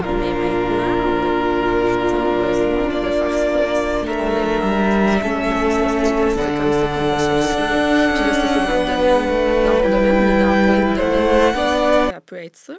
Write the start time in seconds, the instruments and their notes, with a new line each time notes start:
0.00 cello A#2, viola D4, violin F4 A#4
2.90 cello A#3, violin D5
4.05 cello A3, violin A#4 E5
4.62 cello G3
5.22 cello A3, viola C#4, violin A4
6.35 cello D3, viola D4, violin F#5
7.52 cello D4
8.10 cello C#4
8.66 cello B3, violin B4
9.28 cello A3
9.82 cello G3, viola E4, violin G5
10.96 cello A3, violin C5 F#5
11.54 cello B3, viola D4, violin D5